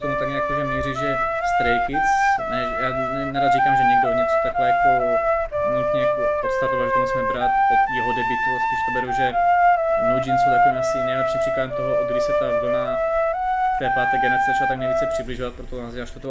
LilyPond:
\new Staff \with { instrumentName = "flute" } { \time 4/4 \tempo 4 = 126 d''2 e''4 f''4 | g''4 e''2 f''8 g''8~ | g''8 e''4 f''4 e''4 d''8~ | d''4. c''2 g''8~ |
g''8 a''2~ a''8 g''8 f''8~ | f''8 e''4 f''4 e''4.~ | e''8 d''2~ d''8 e''4 | fis''4 g''2 e''4 | }